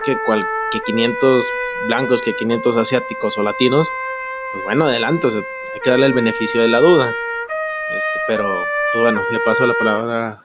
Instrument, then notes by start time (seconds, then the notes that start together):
trumpet
0.00 A4
0.83 B4
2.48 C5
5.81 A#4
7.48 D#5
8.34 D5
9.14 A#4